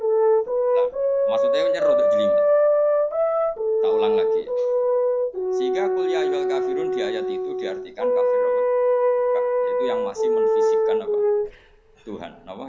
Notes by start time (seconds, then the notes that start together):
0.00 A4
0.46 B4
0.92 C#5
1.79 D5
3.11 E5
3.56 A4
4.46 B4
5.33 F#4
7.98 B4
10.16 A4
11.04 G#4